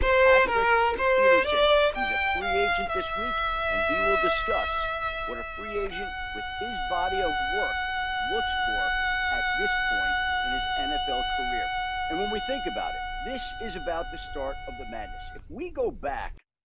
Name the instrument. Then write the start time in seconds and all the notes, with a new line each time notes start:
violin
0.01 C5
0.46 A#4
0.97 C5
1.44 D5
1.94 G5
2.41 F5
2.88 E5
5.89 F#5